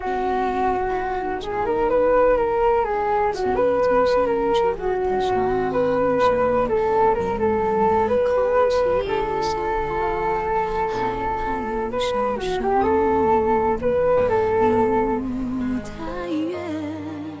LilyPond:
\new Staff \with { instrumentName = "flute" } { \time 4/4 \tempo 4 = 126 fis'2. gis'8 ais'8 | b'4 ais'4 gis'4 fis'8 b'8~ | b'4 ais'4 fis'2 | b'2 a'4 ais'8 a'8~ |
a'4 b'2 a'4~ | a'1~ | a'4 b'4 fis'8 g'8 a'4~ | a'4 b'4 a'2 | }